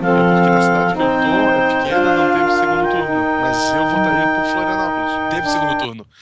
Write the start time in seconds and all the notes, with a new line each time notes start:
0.00 F3 C4 A4 F5
0.92 C4 D#4 C5 G5
1.89 D4 F4 F5
2.34 A#4
2.82 D#4 G5
3.04 D#4
5.40 D4